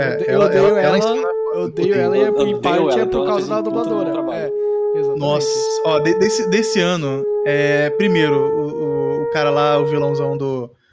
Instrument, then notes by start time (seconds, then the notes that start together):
horn
0.00 A4
1.73 G#4
2.60 F#4
3.47 E4
4.36 G#4
5.20 A4
6.99 G#4
7.83 A4
8.68 A#4